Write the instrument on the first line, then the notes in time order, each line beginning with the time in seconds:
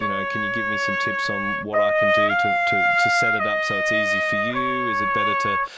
trumpet
0.00 C#5
1.72 D#5
2.28 F5
3.39 D#5
4.53 C#5